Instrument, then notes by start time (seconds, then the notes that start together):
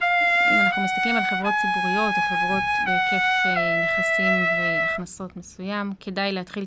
trumpet
0.00 F5
0.71 F#5
1.44 G#5
2.86 F#5
3.55 E5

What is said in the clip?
אם אנחנו מסתכלים על חברות ציבוריות או חברות בהיקף אה, נכסים והכנסות מסוים, כדאי להתחיל